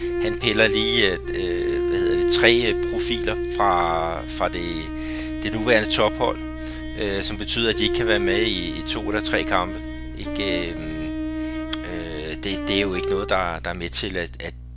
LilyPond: \new Staff \with { instrumentName = "viola" } { \time 4/4 \tempo 4 = 144 f'4 g'2 f'4~ | f'1~ | f'2 dis'2~ | dis'1~ |
dis'2~ dis'8 f'4.~ | f'8 dis'2.~ dis'8~ | dis'8 d'4 dis'2~ dis'8~ | dis'2 d'4 g'4 | }